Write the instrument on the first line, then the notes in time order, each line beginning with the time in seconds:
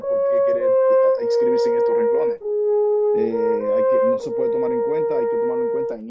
horn
0.00 C#5
0.59 C5
1.17 A#4
2.40 G#4
3.30 A#4
3.59 C5
4.19 A#4